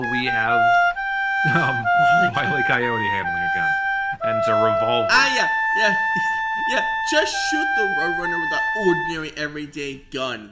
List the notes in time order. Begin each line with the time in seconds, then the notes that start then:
0.00 G#5
0.24 G5
0.47 F5
0.94 G5
1.83 F5
2.32 G5
2.80 A#5
3.23 G5
4.20 E5
5.11 A5
7.32 G5
8.22 A5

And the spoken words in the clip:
we have um, Wile E. E. Coyote handling a gun. And it's a revolver. Ah, yeah, yeah, yeah. Just shoot the Roadrunner with an ordinary, everyday gun.